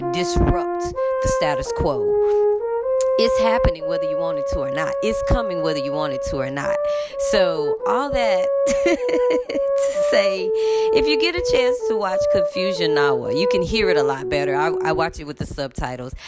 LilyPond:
\new Staff \with { instrumentName = "horn" } { \time 4/4 \tempo 4 = 127 f'2 c''4. ais'8 | gis'4. ais'8 c''2 | cis''1~ | cis''2 d''4 cis''4 |
a'8 b'8 cis''2 b'4 | cis''4 d''4 a'2 | b'4 a'8 d''4 cis''8 a'4 | b'4 a'4 fis'2 | }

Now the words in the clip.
disrupt the status quo it's happening whether you want it to or not. It's coming whether you want it to or not. So, all that to say, if you get a chance to watch Confusion Nawa, you can hear it a lot better. I, I watch it with the subtitles.